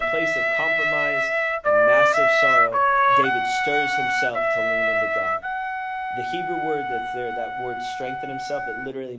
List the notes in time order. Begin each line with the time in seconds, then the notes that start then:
0.00 E5
1.63 D5
2.13 E5
2.72 C#5
3.23 F#5
4.33 E5
5.41 F#5